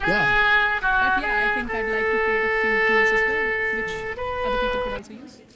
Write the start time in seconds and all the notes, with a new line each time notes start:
0.00 G#4
0.81 F#4
1.21 G#4
1.68 A4
4.17 B4